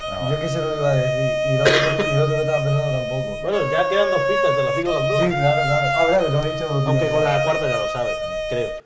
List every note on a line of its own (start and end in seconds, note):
0.00 3.52 D#5
3.52 4.84 C#5
4.85 5.29 D#5
5.29 6.18 F5
6.19 8.80 D#5